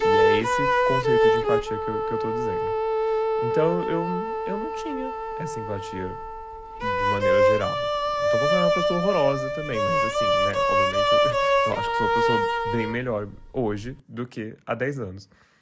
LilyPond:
\new Staff \with { instrumentName = "violin" } { \time 4/4 \tempo 4 = 148 a'4 b'4. a'4 gis'8 | a'1~ | a'1~ | a'1~ |
a'8. b'4 c''4 d''4~ d''16~ | d''1 | cis''4 d''4 cis''4 d''4 | cis''4 ais'2. | }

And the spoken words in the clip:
E é esse conceito de empatia que eu, que eu tô dizendo. Então eu, eu não tinha essa empatia de maneira geral. Não tô falando que eu uma pessoa horrorosa também, mas assim, né? Obviamente eu, eu acho que sou uma pessoa bem melhor hoje do que há 10 anos.